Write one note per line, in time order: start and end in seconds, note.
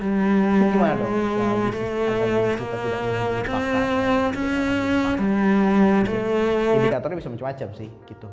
0.00 0.86 G3
0.86 1.72 G#3
1.72 2.58 A3
2.58 3.45 A#3
3.46 4.33 C4
4.34 5.18 C#4
5.18 6.05 G3
6.06 6.92 A3